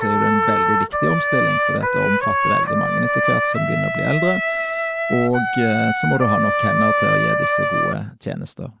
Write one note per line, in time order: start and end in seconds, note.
0.00 0.88 A4
0.92 1.80 D5
1.81 2.21 B4
2.21 2.65 C#5
2.66 3.54 D5
3.54 5.31 E5
5.33 6.19 F#5
6.19 7.93 D5